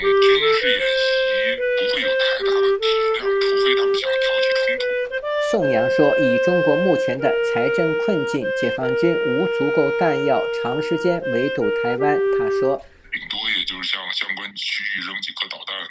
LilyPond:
\new Staff \with { instrumentName = "clarinet" } { \time 4/4 \tempo 4 = 150 g'4 a'8 b'8 c''2 | b'4 c''4 g'4 a'4 | g'2 c''2 | b'8. c''16 d''4 c''2~ |
c''2 ais'2~ | ais'4 c''4 ais'2~ | ais'1 | c''4 ais'4 g'2 | }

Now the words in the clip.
军事演习不会有太大的体量，除非他们想挑起冲突。宋阳说：“以中国目前的财政困境，解放军无足够弹药长时间围堵台湾。”他说：“顶多也就是向相关区域扔几颗导弹